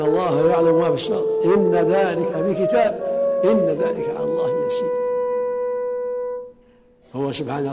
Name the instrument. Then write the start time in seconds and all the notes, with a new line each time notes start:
horn
0.00 A4
0.20 B4
1.02 A4
2.13 B4
2.32 C#5
2.53 D#5
2.97 C#5
3.75 B4
3.96 A#4
4.15 B4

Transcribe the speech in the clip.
الله يعلم ما في الصدر إن ذلك في كتاب إن ذلك على الله يسير. هو سبحانه